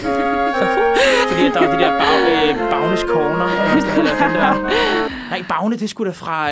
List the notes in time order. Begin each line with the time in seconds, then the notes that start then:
0.00 C#4 G#4 C#5 F5
0.52 C4 A#4 G5
0.79 A#3
1.01 C4 G#4 D#5 G#5
1.52 C#4 C#5 F5
2.01 A#3 C#4 F#5
2.30 D#4
2.53 A3 F4 C5 F5
2.79 D#5
3.06 A#3 A#4 C#5
3.31 G#3
3.55 G3 D#4 D#5
3.85 C#5
4.05 G#3 G#4 C5
4.35 G3
4.61 G#3 F#4
4.85 A3 C#5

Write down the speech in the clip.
Hvad? Fordi at der var det der bag, øh, Bagnes Corner, eller sådan noget, eller det var. Nej, Bagne, det skulle da fra...